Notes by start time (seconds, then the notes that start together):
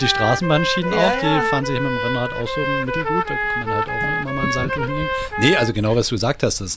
0.00 G4
0.41 C5
0.81 B4
1.22 A4
1.62 B4
2.45 C5
2.86 B4
3.04 A4
3.25 G#4
3.65 A4
3.86 G#4
4.26 C#5
4.68 C5
4.78 A#4
4.87 C5
5.31 G#4